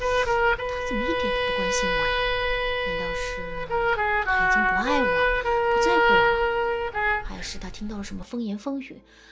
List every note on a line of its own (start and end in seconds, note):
0.00 0.25 B4
0.25 0.55 A#4
0.57 3.66 B4
3.69 3.97 A#4
3.97 4.25 G#4
4.25 4.84 F#4
4.85 5.44 B4
5.44 6.91 A#4
6.93 7.23 G#4